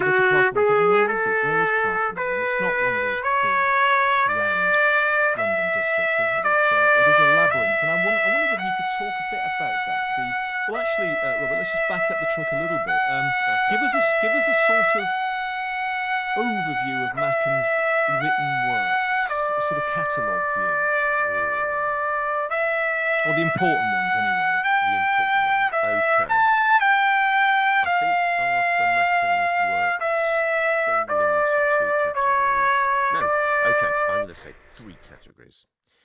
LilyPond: \new Staff \with { instrumentName = "trumpet" } { \time 4/4 \tempo 4 = 56 fis'8 gis'8 a'4 b'4 cis''4 | d''4 e''4 d''4 e''4 | fis''2 e''2 | fis''4 e''4 fis''2 |
e''4 fis''4 d''2~ | d''4 e''4 fis''4 g''4 | e''8 a''8 g''4 f''2 | e''4 d''4 cis''4 d''4 | }